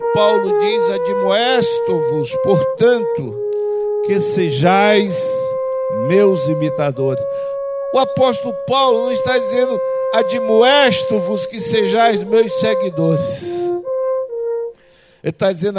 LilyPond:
\new Staff \with { instrumentName = "horn" } { \time 4/4 \tempo 4 = 130 ais'4 gis'8 ais'8 b'4 ais'4~ | ais'4 c''4 ais'4 gis'4~ | gis'2 ais'4 c''4~ | c''2. cis''4~ |
cis''2. c''4~ | c''1~ | c''4 ais'4 gis'8 ais'8 c''4 | cis''4 f'4 c''4 ais'4 | }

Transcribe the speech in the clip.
Paulo diz: Admoesto-vos, portanto, que sejais meus imitadores. O apóstolo Paulo não está dizendo, admoesto-vos que sejais meus seguidores. Ele está dizendo,